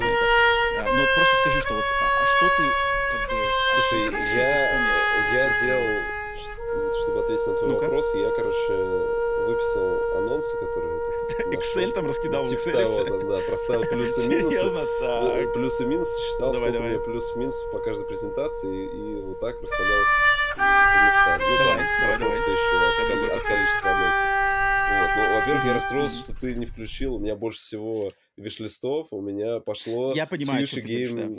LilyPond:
\new Staff \with { instrumentName = "oboe" } { \time 4/4 \tempo 4 = 73 ais'4 c''4 cis''2 | c''4 gis'2. | ais'1~ | ais'1~ |
ais'1~ | ais'1 | d''4 g'4 c''8 gis'8 ais'4~ | ais'8 gis'8 g'2. | }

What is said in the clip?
что это... А, но просто скажи, что вот, а, а что ты как бы... Слушай, я, я делал, чтобы ответить на твой ну вопрос, я, короче, выписал анонсы, которые... Там, Excel там раскидал типа в Excel. Того, там, да, проставил плюсы-минусы. Серьезно? Так. Плюсы-минусы, считал, давай, сколько давай. у меня плюсов-минусов по каждой презентации, и, вот так расставлял по местам. Ну, давай, там, давай, давай. еще от, от количества анонсов. Вот. Ну, во-первых, я расстроился, что ты не включил. У меня больше всего виш-листов, у меня пошло я понимаю, Game да.